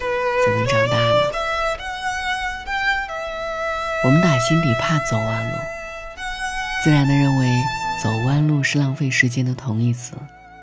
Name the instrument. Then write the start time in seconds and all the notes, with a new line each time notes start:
violin
0.00 B4
0.65 C#5
0.86 D5
1.33 E5
1.78 F#5
2.65 G5
3.08 E5
6.16 F#5
7.03 A5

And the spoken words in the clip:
怎能长大呢？我们打心底怕走弯路，自然的认为走弯路是浪费时间的同义词。